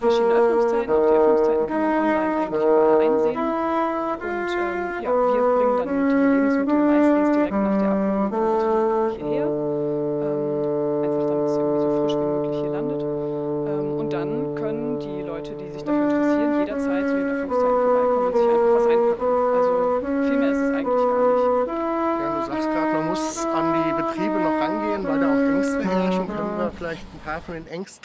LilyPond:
\new Staff \with { instrumentName = "bassoon" } { \time 4/4 \tempo 4 = 72 ais4 dis4 dis'4 dis4 | e'4 f'4 b4 cis'4 | d'4 g4 a4 d4~ | d1~ |
d2. d'4 | cis'4 b4 ais4 b4 | cis'4 b4 e'4 dis'4 | e'4 dis'4 cis'4 fis8 gis8 | }